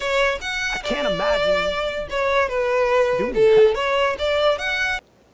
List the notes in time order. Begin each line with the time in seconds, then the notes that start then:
0.00 C#5
0.41 F#5
0.83 D5
2.09 C#5
2.48 B4
3.34 A4
3.74 C#5
4.18 D5
4.58 F#5